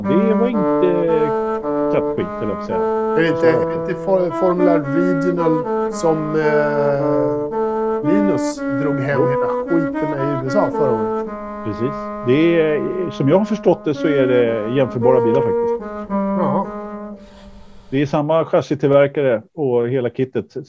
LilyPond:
\new Staff \with { instrumentName = "bassoon" } { \time 4/4 \tempo 4 = 112 g4 d4 a4 d4 | gis4 a4 e2 | e'8 d'8 cis'4 b8 a8 gis4 | a4 d4 a4 d'4 |
cis'4 b4 cis'8 dis'8 e'8 cis'8 | a4 gis2.~ | gis2 cis'4 gis4 | ais4. gis8 g4 gis4 | }